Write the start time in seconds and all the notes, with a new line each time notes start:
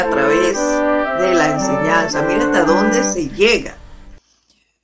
0.00 A3 E4 A4 C5
0.52 B3 D4 G4 D5
1.04 C4 E5
1.55 F#3 A4 D5
1.83 A3
2.10 D3 D4 G4 C5
2.39 F#4
2.63 G3 G4 B4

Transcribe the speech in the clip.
a través de la enseñanza. Mira hasta dónde se llega.